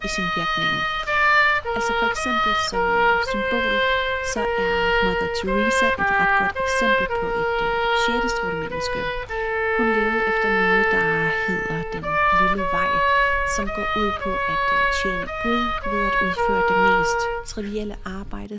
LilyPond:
\new Staff \with { instrumentName = "oboe" } { \time 4/4 \tempo 4 = 110 dis''2 d''4 ais'4 | dis''4 ais'4 c''2 | ais'2 c''4 g'4 | c''4 ais'2. |
b'4 a'2.~ | a'2 d''4 cis''4~ | cis''4 dis''4 cis''2 | dis''4 cis''4 ais'2 | }